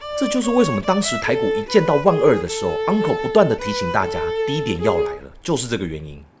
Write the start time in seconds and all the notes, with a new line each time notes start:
0.00 D5
0.42 C#5
0.83 D5
1.03 E5
1.25 A4
1.67 B4
2.06 G#4
2.47 A4
3.58 B4
4.00 A4
4.78 G#4